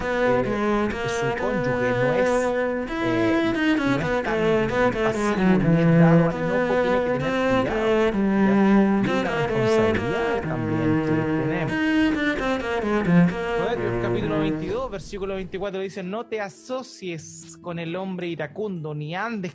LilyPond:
\new Staff \with { instrumentName = "cello" } { \time 4/4 \tempo 4 = 131 b4 gis4 ais4 b4~ | b2~ b16 e'4. dis'16~ | dis'16 cis'8 b8 a4 b8 a8 gis8 fis16~ | fis16 e4. b2 c'16~ |
c'8. a4 g2 c'16~ | c'16 ais8 a4 ais4 dis4~ dis16~ | dis4. dis'4 d'8 c'8 ais8 | gis8 f8 ais4 ais,4 dis4 | }